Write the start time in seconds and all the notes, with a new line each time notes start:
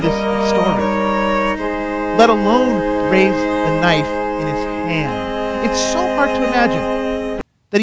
0.00 G3 A#3 A#4 D#5
0.79 D#4 C#5
1.57 G#3 G#4 C5
5.04 C4 D#5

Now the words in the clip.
this story, let alone raise the knife in his hand. It's so hard to imagine that